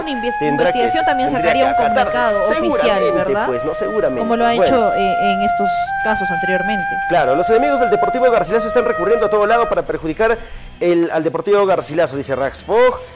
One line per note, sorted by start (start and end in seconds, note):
0.00 0.65 G#5
0.65 1.30 F#5
1.33 1.96 F5
1.96 2.61 D#5
2.61 3.26 D5
3.26 4.56 D#5
4.56 5.85 F5
5.85 7.16 G5
7.17 8.45 F5
8.45 9.76 D#5